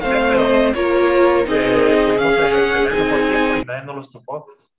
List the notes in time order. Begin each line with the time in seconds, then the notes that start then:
0.00 A3 C4 C5 F5
0.37 D#5
0.74 A#3 F4 A#4 C#5
1.44 C4 D#4 G#4 D#5
2.18 C#4 F5
2.51 F#5
2.89 C4 D#4 G#5